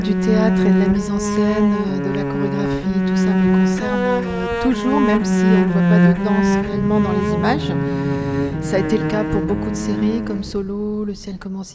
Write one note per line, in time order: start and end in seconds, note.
0.00 0.94 F#3
0.94 1.87 G#3
1.87 2.82 C#3
2.82 3.77 F#3
3.79 4.23 B3
4.23 4.71 A#3
4.72 5.20 G#3
5.20 5.68 F#3
5.68 6.15 F3
6.16 6.64 G3
6.64 7.58 G#3
7.58 8.52 C#3
8.52 9.47 D#3
9.51 10.46 G#2